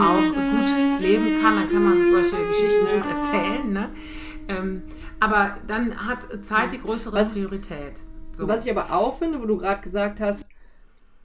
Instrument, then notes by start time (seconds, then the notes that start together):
viola
0.00 D#4
0.32 C#4
1.00 D#4
1.69 F4
2.32 G#4
3.02 D4
3.70 D#4